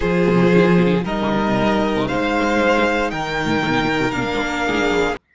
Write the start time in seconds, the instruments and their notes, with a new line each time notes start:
0.00 cello F3, viola F4, violin G#4 C5
1.03 cello G3, viola D#4, violin A#4 D#5
2.07 cello G#3, violin C5 F5
3.10 cello D#3, violin A#4 G5
4.11 cello A#3, viola D4, violin F5
4.66 violin G#4